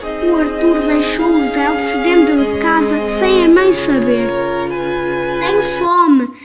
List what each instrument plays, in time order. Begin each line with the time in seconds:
0.00 cello C4, viola D#4, violin G#4 D#5
1.18 cello C#4, violin F5
1.77 viola C#4
2.36 cello G#3, violin D#5
2.98 viola C4
3.52 cello C#3, viola F4, violin C#5
4.16 violin A#4
4.69 violin B4 G#5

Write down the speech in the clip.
o Arthur deixou os elfos dentro de casa sem a mãe saber. Tenho fome,